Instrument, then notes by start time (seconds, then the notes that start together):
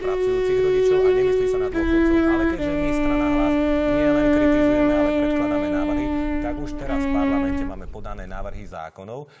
viola
0.00 F#4
1.73 E4
2.57 D4
6.86 C#4